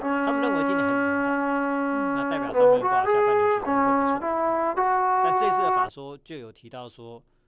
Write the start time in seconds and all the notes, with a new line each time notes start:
0.00 C#4
2.52 B3
2.81 F#4
3.05 G#4
3.65 C#4
4.21 E4
4.76 F#4